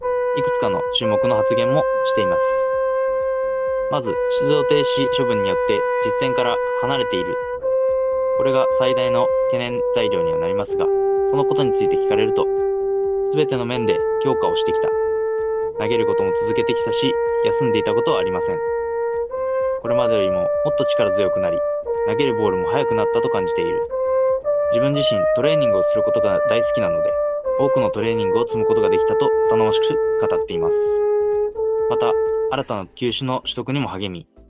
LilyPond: \new Staff \with { instrumentName = "horn" } { \time 4/4 \tempo 4 = 59 b'4 c''2. | b'2.~ b'8 c''8~ | c''4. b'4 g'4.~ | g'4. a'2 ais'8~ |
ais'2. c''8 d''8~ | d''4. ais'2 c''8 | d''8 dis''8 d''2 c''8 ais'8 | a'2 gis'4 a'4 | }